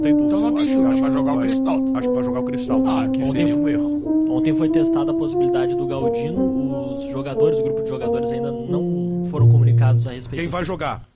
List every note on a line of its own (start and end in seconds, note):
0.00 0.65 D4
0.65 1.99 C4
2.00 2.66 B3
2.69 3.34 C4
3.34 4.00 D4
4.05 4.68 D#4
4.68 5.32 E4
5.32 5.99 F4
6.00 6.34 A#3
6.35 6.67 C4
6.67 7.34 C#4
7.34 8.00 A3
8.00 8.67 A#3
8.67 9.34 F3
9.38 10.04 A#2